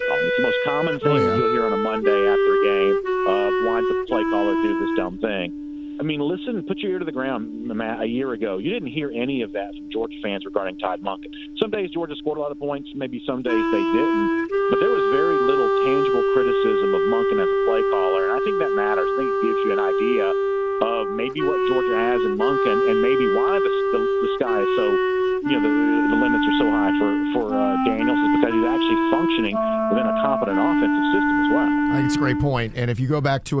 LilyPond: \new Staff \with { instrumentName = "clarinet" } { \time 4/4 \tempo 4 = 59 b'4 a'4 g'4 fis'4 | e'4 d'2.~ | d'1~ | d'4~ d'16 e'4 g'4.~ g'16~ |
g'1~ | g'4 fis'4 g'2 | fis'4 d'2 c'8 d'8 | e'4 a4 d'2 | }